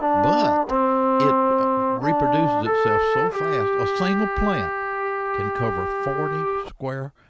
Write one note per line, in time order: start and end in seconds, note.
0.00 0.67 D4
0.68 2.01 C4
2.01 2.65 D4
2.65 3.32 A4
3.32 6.65 G4